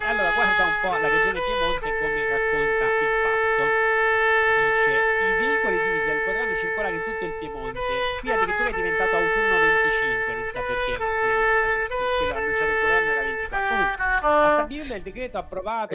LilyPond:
\new Staff \with { instrumentName = "oboe" } { \time 4/4 \tempo 4 = 131 gis'2 a'4 b'4 | a'1~ | a'1~ | a'1~ |
a'4 b'4 a'8 gis'8 a'4~ | a'2. b'4 | a'2 b'4 a'4~ | a'4. g'4 fis'8 d'4 | }